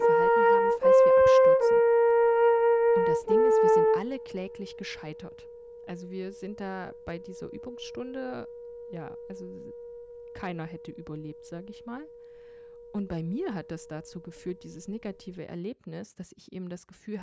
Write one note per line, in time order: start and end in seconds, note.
0.00 0.80 A#4
0.82 1.60 C5
1.60 3.22 A#4
3.27 4.02 A4
4.02 15.38 A#4